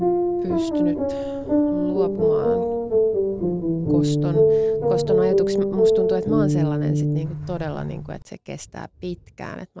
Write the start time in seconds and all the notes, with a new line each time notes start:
0.00 F4
0.50 E4
0.70 D4
0.97 C#4
1.48 D4
1.94 G3
2.18 A3
2.42 A#3
2.90 A3
3.13 G3
3.40 F3
3.60 E3
3.85 D3
4.33 A3
4.81 A#3
5.06 A3
5.29 G3
5.76 A3
6.26 D3